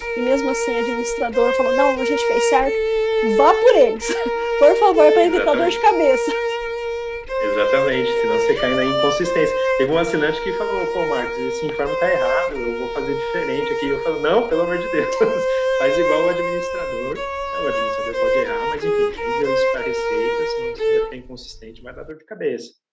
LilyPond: \new Staff \with { instrumentName = "violin" } { \time 4/4 \tempo 4 = 91 ais'2 c''4 ais'4 | a'2 ais'4. a'8 | ais'2. c''4 | ais'4 d''4 c''4 ais'4~ |
ais'2 c''4 ais'4~ | ais'2 c''2~ | c''2 cis''4. c''8 | ais'8 gis'8 ais'8 c''8 ais'4. a'8 | }